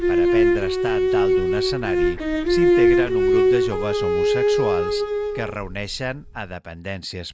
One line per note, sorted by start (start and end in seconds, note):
0.00 0.59 F4
0.59 1.82 F#4
1.84 2.15 F4
2.19 2.45 D#4
2.45 3.06 F4
3.08 3.69 F#4
3.70 5.54 G#4